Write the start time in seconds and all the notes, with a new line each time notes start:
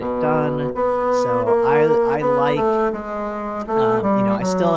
0.00 B2
0.75 B3
1.45 A#3
2.20 B3
2.55 A3
2.92 G#3
3.66 A3
4.01 G3
4.40 F#3